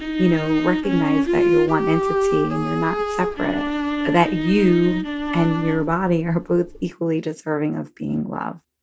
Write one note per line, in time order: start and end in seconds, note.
0.00 0.83 D#4
0.83 1.25 C#4
1.26 1.68 F4
1.68 2.50 G4
2.50 3.34 G#4
3.36 4.19 D4
4.19 5.04 D#4
5.04 5.88 D4